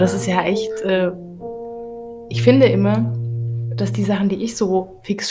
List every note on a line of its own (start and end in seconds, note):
0.00 0.45 A#3
0.50 0.93 A3
0.93 1.38 F3
1.40 2.30 A#3
2.30 4.12 A#2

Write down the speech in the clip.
das ist ja echt. Äh, ich finde immer, dass die Sachen, die ich so fix